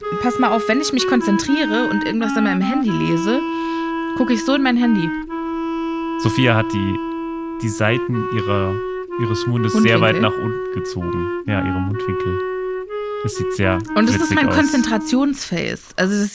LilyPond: \new Staff \with { instrumentName = "clarinet" } { \time 4/4 \tempo 4 = 126 gis'2 fis'8 e'8 dis'4~ | dis'8 cis'4 c'8 e'2~ | e'2 dis'4 e'4~ | e'1~ |
e'8 f'8 fis'2 f'4 | fis'2. f'4 | cis'4 fis'2 gis'4 | fis'8 e'8 dis'2. | }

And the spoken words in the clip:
pass mal auf, wenn ich mich konzentriere und irgendwas in meinem Handy lese, gucke ich so in mein Handy. Sophia hat die, die Seiten ihrer, ihres Mundes sehr Mundwinkel? weit nach unten gezogen. Ja, ihre Mundwinkel. Es sieht sehr. Und das ist mein aus. Konzentrationsface. Also das